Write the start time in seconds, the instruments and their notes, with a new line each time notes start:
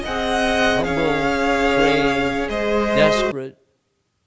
0.00 viola G#4, violin D#5 F#5
0.07 cello C4
0.83 cello C#4, violin C#5 F5
2.48 cello G#3, violin C5 D#5
3.13 viola F#4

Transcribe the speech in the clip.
the humble, praying, desperate,